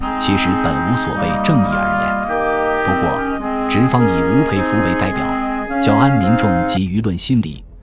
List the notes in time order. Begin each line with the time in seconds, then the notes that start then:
0.00 G#3 C4 D#4 G#4
1.14 G3 A#3 D#5
1.69 F4
2.27 D#3 G4
2.84 C4
3.14 C#4
3.38 G#3 C4 G#4
3.95 A#3 C#4
4.54 C4 D#4
5.09 G#3 C4
5.65 C#4 F5
6.20 C4 D#4